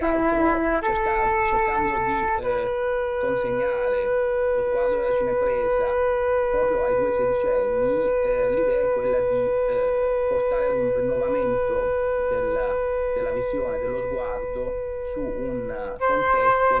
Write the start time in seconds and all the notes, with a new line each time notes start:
0.01 E4
0.81 A4
2.42 B4
16.00 C5